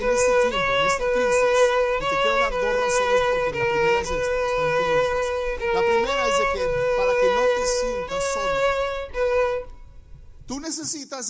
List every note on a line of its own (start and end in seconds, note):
0.00 0.51 B4
0.51 0.99 C#5
0.99 2.00 B4
2.00 2.50 C#5
2.50 3.52 B4
3.52 4.03 A#4
4.05 5.57 B4
5.60 6.06 A#4
6.06 6.57 C#5
6.57 8.08 B4
8.08 9.09 C#5
9.13 9.64 B4